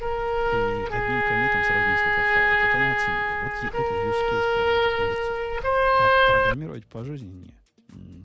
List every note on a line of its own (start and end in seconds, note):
0.00 0.89 A#4
0.89 3.71 G#4
3.73 5.61 A#4
5.63 6.54 C5